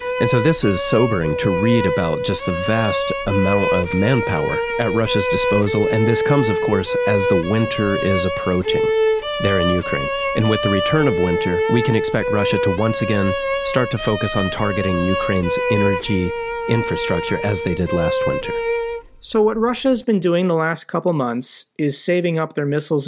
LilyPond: \new Staff \with { instrumentName = "violin" } { \time 4/4 \tempo 4 = 101 b'4 cis''4 b'2 | cis''4. b'4 ais'4.~ | ais'8 b'4 a'2 b'8~ | b'8 cis''2 a'4 d''8~ |
d''8 cis''4 d''4 a'4.~ | a'8 b'4 cis''2 dis''8~ | dis''8 cis''4. b'4 ais'4~ | ais'2 c''4 ais'4 | }